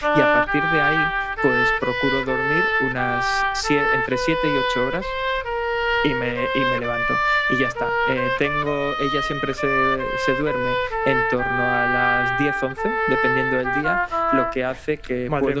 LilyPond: \new Staff \with { instrumentName = "oboe" } { \time 4/4 \tempo 4 = 132 d'4 g'2 a'4 | b'4 a'4. g'4. | a'4 b'2 c''4 | ais'2 c''4 d''4~ |
d''4 ais'4 c''8 d''8 dis''4~ | dis''4 d''4 c''4 b'4 | a'4 g'2. | a'2 g'8 f'8 e'4 | }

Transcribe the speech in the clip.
Y a partir de ahí, pues procuro dormir unas siete, entre 7 y 8 horas y me, y me levanto y ya está. Eh, tengo, ella siempre se, se, duerme en torno a las 10, 11, dependiendo del día, lo que hace que... Madre puedo...